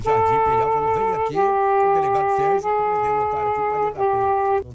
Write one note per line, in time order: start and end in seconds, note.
0.04 1.32 A4
1.32 2.60 G4
2.60 3.92 G#4
3.95 4.61 G4